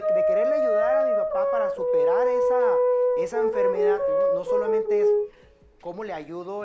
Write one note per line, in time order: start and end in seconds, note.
0.00 1.31 D#5
1.31 1.75 C#5
1.77 3.31 B4
3.32 3.52 A4
3.52 3.74 B4
3.74 3.96 G#4
3.96 4.41 C#5
4.45 4.64 B4
4.64 4.84 A4
4.84 5.28 G#4